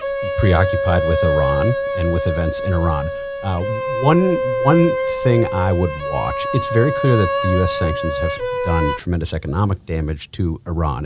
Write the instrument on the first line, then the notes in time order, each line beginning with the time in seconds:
violin
0.00 C#5
3.59 C5
5.99 C#5
8.39 B4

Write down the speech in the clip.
be preoccupied with Iran and with events in Iran. Uh, one, one thing I would watch, it's very clear that the U.S. sanctions have done tremendous economic damage to Iran.